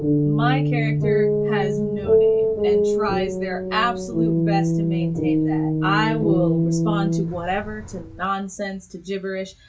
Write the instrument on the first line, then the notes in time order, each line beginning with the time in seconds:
tuba
0.00 D3
1.00 G#3
2.05 A3
2.56 G#3
3.09 F#3
4.11 E3
5.17 D#3
6.22 E3